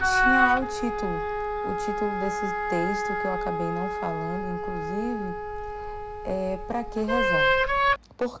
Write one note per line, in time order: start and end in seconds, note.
0.00 0.60 F#4
0.60 7.03 G#4
7.07 7.67 C5
7.67 7.96 C#5